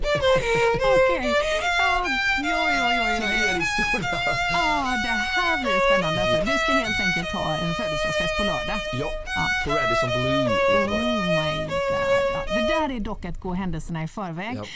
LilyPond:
\new Staff \with { instrumentName = "violin" } { \time 4/4 \tempo 4 = 149 d''8 c''8 ais'4 c''4 d''8 dis''8 | f''4 g''4 f''2 | fis''4 gis''4 f''2 | fis''2 cis''4 dis''4 |
e''4 fis''4 dis''2~ | dis''2. fis''4 | e''4 dis''4 cis''4 dis''4~ | dis''4 cis''2 dis''4 | }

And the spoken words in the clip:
Okej, okay. ja, ja, ja, ja, Till Eriks stora. Ja, det här blir spännande. Alltså, du ska helt enkelt ha en födelsedagsfest på lördag. Ja, ja. på Radisson Blue i Göteborg. Oh my god. Ja, det där är dock att gå händelserna i förväg.